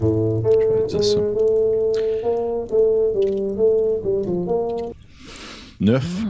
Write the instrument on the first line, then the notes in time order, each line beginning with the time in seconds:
tuba
0.00 A2
0.43 A3
0.92 G#3
1.34 A3
2.22 A#3
2.70 A3
3.14 G3
3.57 A3
4.03 G3
4.26 F3
4.47 A#3